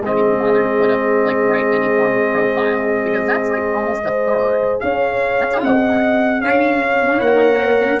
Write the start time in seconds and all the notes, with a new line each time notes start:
0.00 G#3 C4 G#4 D#5
4.01 G#4 C5
4.80 C#4 C#5 F5
5.62 C4 D#5 F#5
6.41 C#4 C#5 F5
7.20 A#3 A#4 F#5